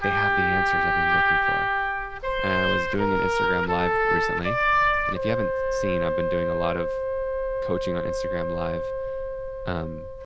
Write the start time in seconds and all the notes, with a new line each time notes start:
0.00 G4
2.23 C5
2.98 A#4
3.67 A4
4.44 D5
5.15 C5